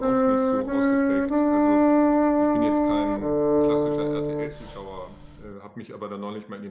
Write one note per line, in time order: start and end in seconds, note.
0.00 0.65 C4
0.65 1.29 C#4
1.29 3.19 D4
3.19 4.48 D3